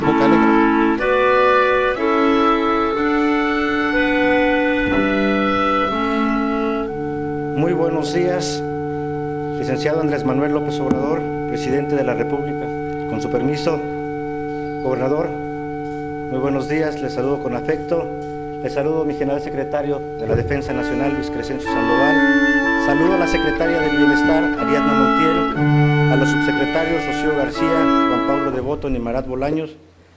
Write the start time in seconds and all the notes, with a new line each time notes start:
0.00 A3 C#4 E4 A4
0.98 B3 F#4 B4 D5
1.94 C#4 E4 A4 E5
2.94 D4 F#5
3.93 B3 B4
4.91 G3 E5
5.90 A3 C#4 A4
6.86 D3 D4 F#5
20.67 D4
21.64 C#4 E4 A5
22.14 D4
22.62 E4
23.10 G5
23.59 D4 F#5
24.57 A3 C#4 E5
25.54 D3 D4 F#5
26.58 D4
27.53 C#4 E4 E5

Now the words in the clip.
Bocanegra. Muy buenos días, licenciado Andrés Manuel López Obrador, presidente de la República. Con su permiso, gobernador, muy buenos días, les saludo con afecto. Les saludo mi general secretario de la Defensa Nacional, Luis Crescencio Sandoval Saludo a la secretaria del Bienestar, Ariadna Montiel, a los subsecretarios Rocío García, Juan Pablo Devoto y Marat Bolaños,